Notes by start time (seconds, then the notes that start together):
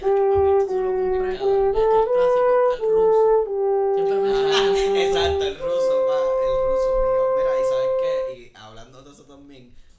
0.01 G4
0.67 F#4
1.40 G4
1.73 A4
2.06 B4
2.79 A4
3.46 G4
5.59 C5